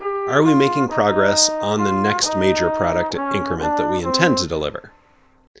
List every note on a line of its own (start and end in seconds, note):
0.00 0.44 G4
0.44 0.89 F4
0.90 1.78 D#4
1.78 2.23 F4
2.24 3.13 D#4
3.14 3.59 C#4
3.61 4.02 D4
4.02 4.47 C4